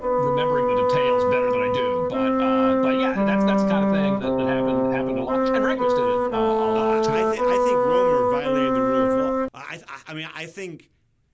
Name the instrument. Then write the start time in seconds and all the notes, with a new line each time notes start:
bassoon
0.00 B3
2.11 C4
3.14 G3
4.20 C3
5.26 C4
5.77 B3
6.31 A3
7.36 B3
8.43 C4